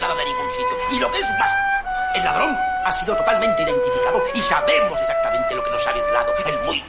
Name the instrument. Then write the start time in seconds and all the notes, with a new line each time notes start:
flute
0.00 B4
1.21 G5
1.83 F#5
3.07 E5
3.68 B4
4.27 C#5
4.59 D5
4.92 E5
5.50 D5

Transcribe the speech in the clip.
nada de ningún sitio. Y lo que es más, el ladrón ha sido totalmente identificado y sabemos exactamente lo que nos ha virlado. El muy